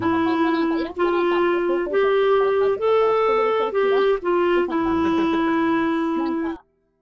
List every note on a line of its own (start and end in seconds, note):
0.00 0.90 E4
0.96 1.90 F4
1.90 2.78 G4
2.78 3.72 A4
3.72 4.18 G4
4.21 4.68 F4
4.68 6.55 E4